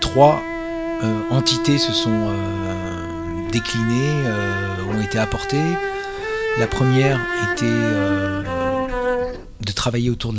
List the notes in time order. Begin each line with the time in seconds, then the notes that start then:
0.00 E4
3.54 F4
4.92 G4
6.21 A4
6.66 G4
7.12 F4
7.56 D4
8.45 C4
8.89 B3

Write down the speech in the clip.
trois euh, entités se sont euh, déclinées, ont été apportées. La première était de travailler autour de